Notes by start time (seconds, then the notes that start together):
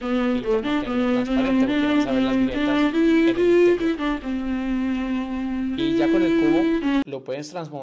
0.01 B3
0.43 A3
0.63 D4
0.85 B3
1.26 C4
1.67 D4
2.07 C4
2.54 D4
2.93 E4
3.35 F4
3.79 E4
3.98 D4
4.22 C4
5.78 E4
6.81 C#4